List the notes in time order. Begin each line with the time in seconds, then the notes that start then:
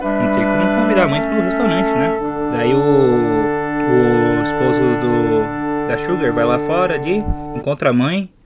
0.00 G3 D4 B4 E5
1.09 A3 C#4 A4
2.18 D3 D4 F#5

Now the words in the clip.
Não tem como não convidar a mãe pro restaurante, né? Daí o, o esposo do, da Sugar vai lá fora ali, encontra a mãe